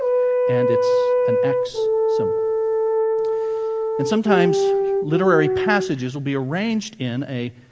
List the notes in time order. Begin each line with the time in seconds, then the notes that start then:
0.00 B4
1.74 A4
4.25 G4
5.07 F#4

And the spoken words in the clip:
and it's an X symbol. And sometimes literary passages will be arranged in a